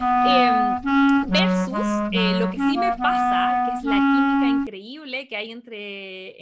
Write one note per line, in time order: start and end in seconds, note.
0.00 0.81 B3
0.83 1.25 C#4
1.27 1.69 F#3
1.70 2.11 G#3
2.11 2.53 F#3
2.56 2.73 C#4
2.73 2.95 A#3
2.98 3.82 B3
3.82 4.67 C#4